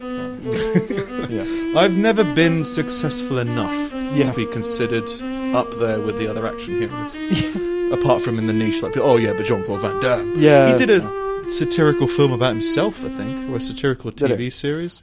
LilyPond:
\new Staff \with { instrumentName = "viola" } { \time 4/4 \tempo 4 = 139 b4 a4 g8 b8 e'4~ | e'4 d'8 c'8 b2 | d'4 c'4 ais2 | c'4 ais2~ ais8 f'8 |
d'8 dis'4 f'2 e'8~ | e'8 a'2 g'4 f'8~ | f'4. g'4 f'4.~ | f'4 e'4 c'2 | }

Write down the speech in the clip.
Fair enough. yeah. I've never been successful enough Yeah. to be considered up there with the other action heroes. Apart from in the niche, like oh yeah, but Jean Claude Van Damme. Yeah, he did a yeah. satirical film about himself, I think, or a satirical Did TV series.